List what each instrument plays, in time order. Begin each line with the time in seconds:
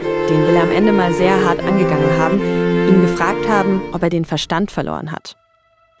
0.00 cello D#3, viola F4, violin A4 C5
0.80 cello D3, violin A#4
1.17 violin G#4
1.58 cello E3, viola C4, violin G4 C5
2.37 cello F3, violin F4 A4
3.15 cello D3, viola A#3, violin A#4